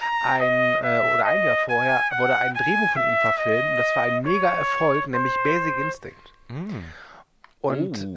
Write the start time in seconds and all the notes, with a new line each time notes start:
0.00 A#5
0.39 D#5
0.82 E5
1.24 D#5
1.68 G#5
2.10 F#5
2.54 G#5
2.95 E5
3.37 D#5
4.24 C#5
5.13 C5